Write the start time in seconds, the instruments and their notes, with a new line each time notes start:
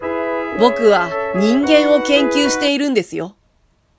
0.00 tuba E4, trombone G#4, horn B4, trumpet E5
0.54 tuba C#4, horn C#5
1.10 trombone A4
1.34 trombone G#4
1.61 tuba D#4, trombone F#4, horn B4, trumpet F#5
2.15 tuba E4, trombone G#4, trumpet B4
2.43 tuba D#4, trombone F#4